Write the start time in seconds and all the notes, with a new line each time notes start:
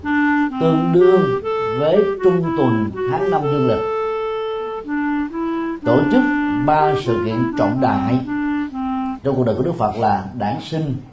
0.03 D4
0.50 C4
0.98 G4
1.41 A4
1.92 G4
2.17 F#4
2.40 E4
2.93 F#4
3.16 G4
3.39 A4
4.84 D4
5.29 E4
5.82 D4
6.77 G4
7.04 F4
7.27 E4
7.51 D4
7.74 C4
8.23 D4
8.69 C4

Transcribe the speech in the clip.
tương đương với trung tuần tháng năm dương lịch. Tổ chức ba sự kiện trọng đại trong cuộc đời của Đức Phật là đản sinh